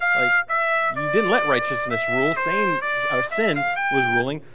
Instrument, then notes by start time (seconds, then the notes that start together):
trumpet
0.00 F5
0.48 E5
0.95 D5
1.89 E5
2.36 C5
2.81 D5
3.30 E5
3.55 F5
3.76 G5